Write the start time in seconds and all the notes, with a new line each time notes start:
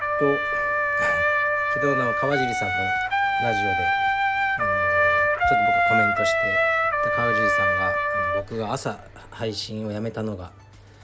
0.00 D5
2.31 F#5
3.10 G5
4.59 D5
5.40 F5
6.15 E5
6.91 D5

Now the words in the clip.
と昨日の川尻さんのラジオであのちょっと僕はコメントして川尻さんがあの僕が朝配信をやめたのが